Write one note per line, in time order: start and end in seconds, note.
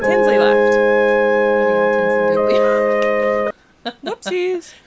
0.00 3.50 G#3
0.00 3.50 D#4
0.00 3.50 C5
0.00 2.35 G#5
2.35 3.50 D#5